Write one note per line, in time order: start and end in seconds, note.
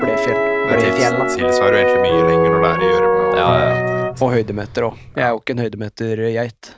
0.00 0.70 C#4
0.00 0.69 E4
0.00 0.72 G#4
0.00 1.38 E5
0.70 1.38 A#3
0.70 1.38 C#4
0.70 2.07 F#4
1.38 2.07 B3
1.38 2.76 B3
1.38 2.08 D#5
2.07 2.76 E3
2.07 2.76 G#4
2.07 3.46 C#5
2.76 3.45 F#3
2.76 3.45 A#3
2.76 4.15 F#4
3.45 4.14 B2
3.45 4.14 F#3
3.45 4.15 D#5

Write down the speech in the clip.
Blefjell. Blefjell, da. Tilsvarer jo egentlig mye lenger når det er i gjørme. og Ja, ja, ja. hit og dit. Og høydemeter òg. Jeg er jo ikke en høydemetergeit.